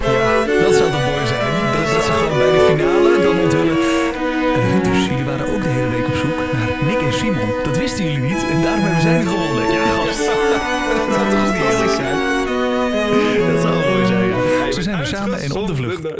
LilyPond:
<<
  \new Staff \with { instrumentName = "violin" } { \time 4/4 \tempo 4 = 130 e''4 fis''2 e''4~ | e''4 d''4 cis''2 | fis''1~ | fis''1~ |
fis''2 gis''2 | a''2 fis''2 | e''2 fis''4 dis''4~ | dis''4 cis''2 b'4 | }
  \new Staff \with { instrumentName = "violin" } { \time 4/4 c''8 b'8 a'4 d''2 | cis''4 b'8 a'8 gis'2 | cis''4 b'4. ais'8 b'4~ | b'1~ |
b'1 | cis''2 a'4 b'4~ | b'4 a'8 g'8 fis'2 | gis'2 fis'2 | }
  \new Staff \with { instrumentName = "viola" } { \time 4/4 a'8 g'8 fis'4 b'2 | a'8 gis'8 fis'4 f'4 e'4~ | e'4 dis'4 cis'4 dis'4~ | dis'1~ |
dis'2 e'2~ | e'2 d'2~ | d'4 cis'2 b4~ | b2 ais4 dis'4 | }
  \new Staff \with { instrumentName = "cello" } { \time 4/4 a4 d'8 cis'8 b8 a8 gis4 | a4 b4 cis'4. b8 | ais4 b4 fis4 b4~ | b1~ |
b2 e'4 e4 | a2 d'8 cis'8 b8 a8 | g4 a4 ais4 b4 | gis4 e4 fis4 b,4 | }
>>